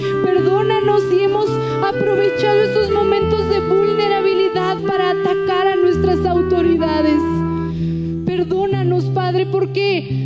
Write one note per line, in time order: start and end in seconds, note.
0.00 1.43 G4
1.43 1.91 A4
1.91 2.87 B4
2.87 4.81 A4
4.82 6.27 G4
6.33 6.77 F#4
6.77 7.73 E4